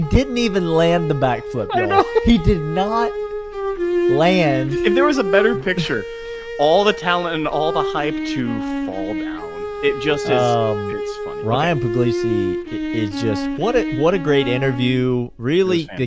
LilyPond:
\new Staff \with { instrumentName = "viola" } { \time 4/4 \tempo 4 = 128 gis'1 | ais'4 gis'2~ gis'8 g'8 | f'4 dis'4 f'4 g'4 | ais'1 |
g'4 dis'4 cis'4 dis'4 | gis'1~ | gis'4 f'2 dis'4 | cis'4 dis'4 cis'2 | }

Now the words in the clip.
didn't even land the backflip. y'all. He did not land. If there was a better picture, all the talent and all the hype to fall down. It just is. Um, it's funny. Ryan Puglisi is just what a what a great interview. Really, the